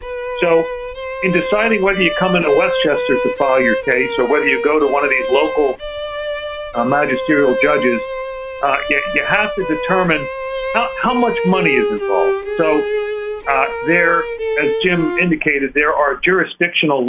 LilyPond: \new Staff \with { instrumentName = "violin" } { \time 4/4 \tempo 4 = 125 b'2 c''2 | d''4 c''4 b'4 c''4 | ais'2 c''2 | d''2 c''2~ |
c''2 d''2 | b'4 c''2 ais'4 | gis'4 g'4 gis'2 | ais'2 a'4 f'4 | }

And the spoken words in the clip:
So, in deciding whether you come into Westchester to file your case or whether you go to one of these local uh, magisterial judges, uh, you, you, have to determine how, how much money is involved. So uh, there, as Jim indicated, there are jurisdictional